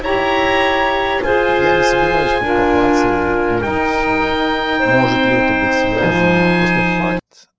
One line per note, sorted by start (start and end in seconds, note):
0.00 1.20 E4
0.00 1.23 G4
0.00 1.23 C#5
0.00 1.23 A#5
1.22 2.40 F4
1.22 2.43 G#4
1.22 2.41 C5
1.22 3.62 G#5
2.40 3.60 D4
2.40 3.61 F4
2.40 4.79 A#4
3.61 7.20 D#4
3.61 4.82 D#4
3.61 6.02 G5
4.79 6.02 C4
4.79 7.19 C5
6.02 7.20 F3
6.02 7.20 G#5